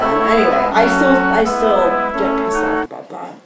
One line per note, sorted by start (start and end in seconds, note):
0.00 0.35 A3
0.00 0.33 A3
0.00 0.71 E4
0.00 0.36 C#5
0.33 0.73 G#3
0.33 0.69 B3
0.33 0.72 B4
0.70 1.44 F#3
0.70 1.41 C#4
0.70 1.44 F#4
0.70 1.44 A4
1.41 2.13 G#3
1.41 2.12 B3
1.41 2.51 E4
1.41 2.12 B4
2.12 2.84 A3
2.12 2.48 C#4
2.12 2.84 C#5
2.51 2.86 D#4
2.51 2.86 F#4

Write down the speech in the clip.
And anyway, I still I still get pissed off about that.